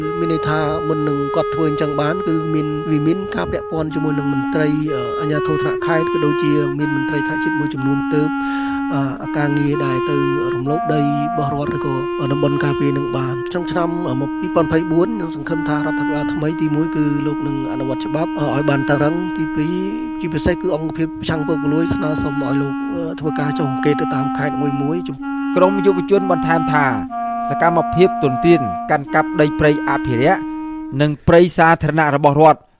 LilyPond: \new Staff \with { instrumentName = "clarinet" } { \time 4/4 \tempo 4 = 62 gis'1 | cis'4 gis'8 fis'8 f'4 dis'4 | cis'4. dis'8 f'4 ais4 | f'2 dis'2 |
d'4 dis'2.~ | dis'2 cis'2 | c'2 cis'4 c'4 | ais2 dis'2 | }